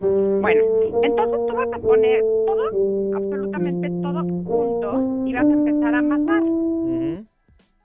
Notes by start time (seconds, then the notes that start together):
0.01 G3
0.44 A3
0.92 A#3
1.84 A3
2.72 G3
3.56 F3
4.49 A#3
4.91 C4
5.38 D4
6.26 E4